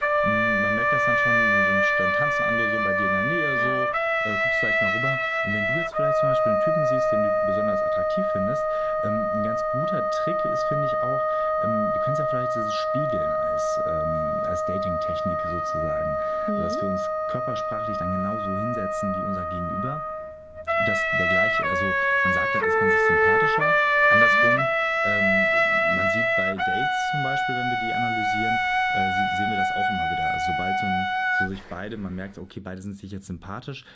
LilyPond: \new Staff \with { instrumentName = "trumpet" } { \time 4/4 \tempo 4 = 61 d''1 | e''2 dis''2~ | dis''1~ | dis''1~ |
dis''1~ | dis''4 e''4 cis''4 a'4 | d''4 e''2 fis''4~ | fis''1 | }